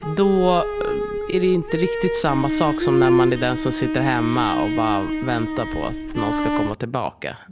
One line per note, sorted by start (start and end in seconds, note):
0.02 1.68 G#4
1.68 2.24 A#4
2.26 2.80 D#4
2.80 3.34 F4
3.34 6.15 D#4
6.15 6.71 D4